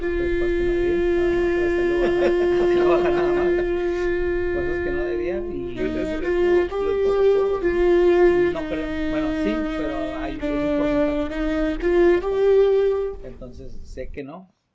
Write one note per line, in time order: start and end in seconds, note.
0.00 5.75 F4
5.75 6.21 D#4
6.22 6.68 F4
6.70 7.62 G4
7.62 8.54 F4
8.54 10.38 D#4
10.40 11.30 D4
11.30 11.76 D#4
11.81 12.21 F4
12.21 13.13 G4